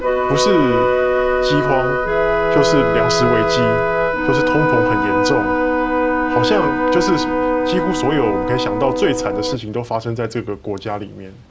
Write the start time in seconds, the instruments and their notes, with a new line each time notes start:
0.00 bassoon B3, clarinet F#4, oboe B4, flute D#5
2.03 bassoon E3, clarinet G#4, flute E5
4.12 bassoon B3, clarinet D#4, flute F#5